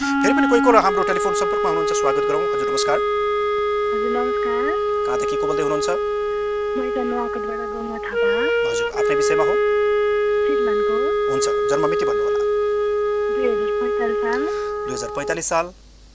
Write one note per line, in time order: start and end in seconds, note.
0.00 0.81 C#4
0.81 8.11 G#4
8.12 8.93 A#4
8.93 15.37 G#4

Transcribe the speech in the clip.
फेरि पनि कोही कोही हाम्रो टेलिफोन सम्पर्कमा हुनुहुन्छ। स्वागत गरौँ। हजुर नमस्कार। हजुर नमस्कार। कहाँदेखि को बोल्दै हुनुहुन्छ? म यता नुवाकोटबाट गङ्गा थापा। हजुर आफ्नै विषयमा हो? श्रीमानको। हुन्छ जन्ममिति भन्नु होला। दुई हजार पैँतालिस साल। दुई हजार पैँतालिस साल।